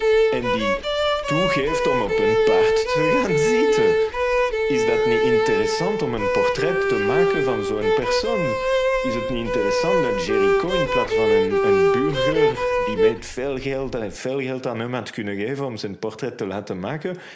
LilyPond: \new Staff \with { instrumentName = "violin" } { \time 4/4 \tempo 4 = 146 a'4 b'8 cis''8 d''4 cis''4 | b'4 a'2 b'4 | a'2 b'4 a'4~ | a'2. b'4 |
g'2. a'8 b'8 | c''2. b'4~ | b'4 g'4 c''8 b'8 a'4 | g'4. c''8 a'8 b'4 a'8 | }